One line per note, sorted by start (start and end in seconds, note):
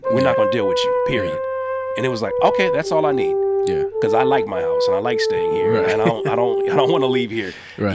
0.03 0.57 C5
0.57 1.11 B4
1.11 2.23 C5
2.25 2.81 B4
2.82 3.91 G4
3.91 4.47 A4
4.50 5.02 B4
5.02 6.14 A4
6.15 7.27 G4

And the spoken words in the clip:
We're not gonna deal with you. Period. And it was like, okay, that's all I need Yeah. because I like my house and I like staying here, Right. and I don't, I don't, I don't want to leave here, Right.